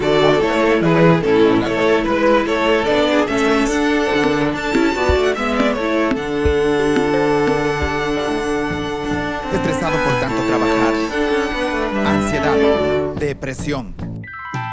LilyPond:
<<
  \new Staff \with { instrumentName = "violin" } { \time 4/4 \tempo 4 = 146 d''4 cis''4 b'4 a'4 | cis''4 b'4 cis''4 d''4 | e''4 fis''2 a''4~ | a''8. fis''16 e''8 d''8 cis''4 fis''4~ |
fis''1~ | fis''1 | gis''4 a''2 fis''4~ | fis''4 e''4. d''4. | }
  \new Staff \with { instrumentName = "violin" } { \time 4/4 a'2 gis'4 e'4 | a'4 b'4 a'4. gis'8 | a'1 | d''4 e''4 a'2~ |
a'1~ | a'1 | b'4 cis''2 a'4 | b'2 a'2 | }
  \new Staff \with { instrumentName = "viola" } { \time 4/4 fis'4 e'2 cis'4 | e'2. d'4 | cis'4 d'2~ d'8 e'8 | fis'4 b4 e'4 d'4~ |
d'1~ | d'1~ | d'4 e'2 d'4~ | d'2 cis'4 fis'4 | }
  \new Staff \with { instrumentName = "cello" } { \time 4/4 d4 a4 e4 a,4 | a4 gis4 a4 b4 | a4 d'4 d4 d'8 cis'8 | b8 a8 gis4 a4 d4~ |
d1~ | d2 d'4 c'4 | b4 a2 d'8 cis'8 | b8 a8 g4 a4 d4 | }
>>